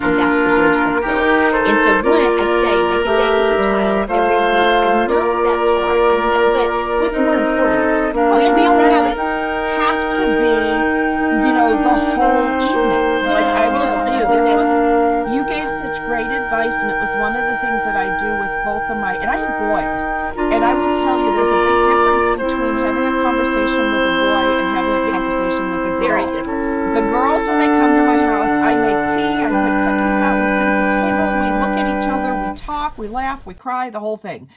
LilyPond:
<<
  \new Staff \with { instrumentName = "flute" } { \time 4/4 \tempo 4 = 59 ais'4. c''8 d''4 e''4 | f''4 d''2 dis''4 | f''4 g''2.~ | g''4 f''2 g''4~ |
g''1 | ais''2 g''2~ | g''2. fis''4~ | fis''4 g''2. | }
  \new Staff \with { instrumentName = "oboe" } { \time 4/4 f'4 g'8 a'8 ais'2 | c''4 ais'2~ ais'8 a'8 | ais'1 | c''2 ais'2~ |
ais'1~ | ais'4 d''4 c''2~ | c''2 a'2~ | a'4 b'2. | }
  \new Staff \with { instrumentName = "clarinet" } { \time 4/4 d'4 dis'4 f'4 g'4 | f'2. dis'4 | d'4 dis'2.~ | dis'2 d'4 dis'4~ |
dis'1 | f'2 e'2~ | e'2. d'4~ | d'1 | }
  \new Staff \with { instrumentName = "bassoon" } { \time 4/4 ais4 dis4 ais4 a8 g8 | a4 ais2 c'4 | ais4 dis'4 dis4 dis'8 d'8 | c'8 ais8 gis4 ais4 dis4~ |
dis2. dis'4 | d'4 ais4 c'2~ | c'2 cis'4 d'4 | d4 g2. | }
>>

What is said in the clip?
and that's the bridge that's built. And so, one, I say, make a date with your child every week. I know that's hard. I know, but what's more important? Well, we we only have a have to be, you know, the whole evening. No, like no, I will no, tell you, this was doesn't. You gave Yeah. such great advice, and it was one of the things that I do with both of my and I have boys, and I will tell you, there's a big difference between having a conversation with a boy and having a Yeah. conversation with a girl. very different. The girls, when they come to my house, I make tea, I put cookies out, we sit at the table, we look at each other, we talk, we laugh, we cry, the whole thing.